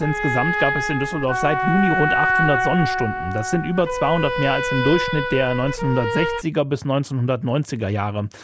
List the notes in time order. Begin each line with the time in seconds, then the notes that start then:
0.00 G#4
1.27 F#4
3.84 B4
5.77 A#4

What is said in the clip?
Insgesamt gab es in Düsseldorf seit Juni rund 800 Sonnenstunden. Das sind über 200 mehr als im Durchschnitt der 1960er bis 1990er Jahre.